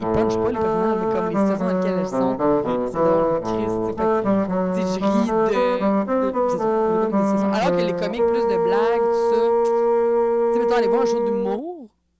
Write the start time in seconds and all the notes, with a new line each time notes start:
0.00 A2
0.53 A3
1.33 G3
1.58 F#3
2.10 C3
2.38 D3
2.62 B2
2.93 E3
3.40 A2
3.96 A3
4.23 G3
4.47 F#3
5.00 G3
5.25 A3
5.52 B3
5.79 G3
6.06 C4
6.32 B3
6.57 A3
7.10 G3
7.61 F3
8.17 A#3